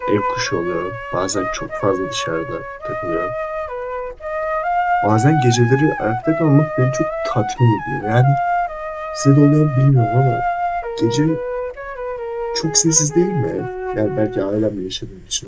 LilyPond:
\new Staff \with { instrumentName = "flute" } { \time 4/4 \tempo 4 = 133 b'4 cis''2 dis''8 cis''16 dis''16 | cis''2~ cis''16 dis''4.~ dis''16~ | dis''16 b'4 dis''4 f''4 fis''8.~ | fis''16 gis''4 fis''8 e''8 dis''4. e''16~ |
e''16 fis''8 ais''8 gis''8 fis''8 f''4 dis''8.~ | dis''2 f''2 | ais'4 b'4 cis''8 b'8 ais'4 | gis'8 ais'16 b'16 gis'4 fis'2 | }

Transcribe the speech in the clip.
ev kuşu oluyorum. Bazen çok fazla dışarıda takılıyorum. Bazen geceleri ayakta kalmak beni çok tatmin ediyor. Yani size de oluyor mu bilmiyorum ama gece çok sessiz değil mi ev? Yani belki ailemle yaşadığım için